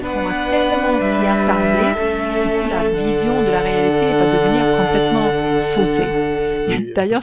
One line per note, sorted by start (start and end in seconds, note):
0.00 0.98 B3
0.00 1.94 D4
0.00 1.93 B4
0.00 1.00 F#5
1.00 1.97 G3
1.00 2.92 E5
1.93 2.92 A3
1.93 2.95 C#4
1.93 6.77 A4
2.92 6.79 D3
2.92 6.79 D4
2.92 6.79 F#5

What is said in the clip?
qu'on va tellement s'y attarder, du coup la vision de la réalité va devenir complètement faussée. D'ailleurs,